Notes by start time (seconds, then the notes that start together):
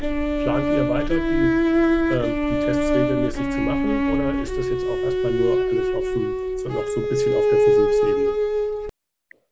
0.00 D4
1.09 E4
2.21 D4
3.35 C#4
4.47 F#4
6.69 G#4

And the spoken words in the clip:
Plant ihr weiter, die, ähm, die Tests regelmäßig zu machen oder ist das jetzt auch erstmal nur alles auf dem, so noch so ein bisschen auf der Versuchsebene?